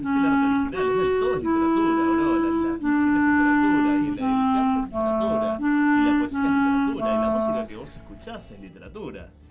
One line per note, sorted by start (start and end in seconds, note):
0.00 0.70 C#4
0.72 1.41 F#4
1.41 2.79 E4
2.79 4.16 D4
4.16 4.86 C4
4.90 5.58 A3
5.58 6.28 D4
6.29 6.96 C#4
6.96 7.66 A3